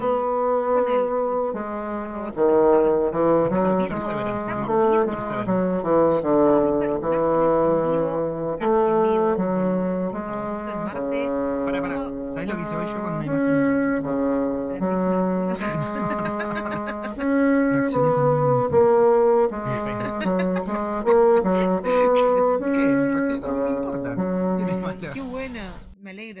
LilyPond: \new Staff \with { instrumentName = "bassoon" } { \time 4/4 \tempo 4 = 77 b2 gis4 dis4 | e8 fis8 gis4 a8 gis8 fis8 e8 | d4 e2 a4 | fis4 gis4 cis2 |
gis4 cis'4 cis4 fis4 | gis2 cis'4 b4 | ais4 gis4 fis8 gis8 ais8 fis8 | b4 cis'4 cis4 fis4 | }